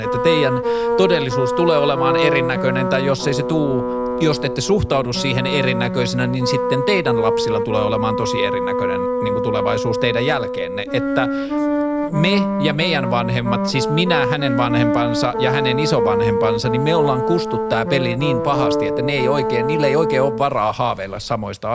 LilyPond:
\new Staff \with { instrumentName = "bassoon" } { \time 4/4 \tempo 4 = 94 b4 ais4 b4 e4 | fis4 b,2. | fis2 b4 ais4 | b1~ |
b4 cis'4 d'4 g4 | fis4 g8 a8 b8 cis'8 d'4 | a4 ais4 a2 | f8 e8 d4 a2 | }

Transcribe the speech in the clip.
Että teidän todellisuus tulee olemaan erinäköinen tai jos ei se tuu jos te ette suhtaudu siihen erinäköisenä, niin sitten teidän lapsilla tulee olemaan tosi erinäköinen niin kuin tulevaisuus teidän jälkeenne. Että me ja meidän vanhemmat, siis minä, hänen vanhempansa ja hänen isovanhempansa, niin me ollaan kustu tämä peli niin pahasti, että ne ei oikein, niille ei oikein ole varaa haaveilla samoista